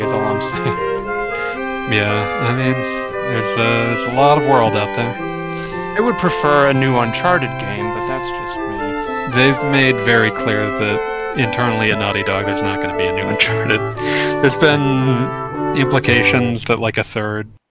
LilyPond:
<<
  \new Staff \with { instrumentName = "trumpet" } { \time 4/4 \tempo 4 = 116 c''2 f''4 g''4 | f''4 dis''4 d''4 e''4 | fis''4 g''2 a''4~ | a''4 g''2 a''4~ |
a''2 g''8 f''8 e''8 f''8 | e''4 fis''4 g''4 e''4 | fis''4 e''2 d''4 | b'8 a'2~ a'8 g'4 | }
  \new Staff \with { instrumentName = "viola" } { \time 4/4 g'4 gis'8 ais'8 c''2 | d''4 c''4 b'4 c''8 b'8 | a'4 b'4 c''2~ | c''1~ |
c''4 f''8 e''8 d''8 c''8 b'4 | c''2 b'4 a'4~ | a'4. b'8 a'8 g'8 fis'4 | g'2 fis'4 d'4 | }
  \new Staff \with { instrumentName = "trombone" } { \time 4/4 dis'4 f'4. gis'8 g'4 | gis'4 g'2. | d'2 g'4. f'8~ | f'4 e'2 f'4~ |
f'8 g'8 a'4 d'4 g'4~ | g'4 a'4 d'4 e'4 | d'2 cis'4 d'4~ | d'4 e'4 d'8 c'8 b4 | }
  \new Staff \with { instrumentName = "tuba" } { \time 4/4 c4 f8 g8 gis8 ais8 c'4 | b4 c'4 g4 c'4 | d'4 g4 e4 f8 g8 | a8 f8 c2 f'4~ |
f'8 e'8 d'8 c'8 b8 a8 g4 | c'4 a4 b4 cis'4 | d'4 a4 a,4 d4 | g4 c4 d4 g,4 | }
>>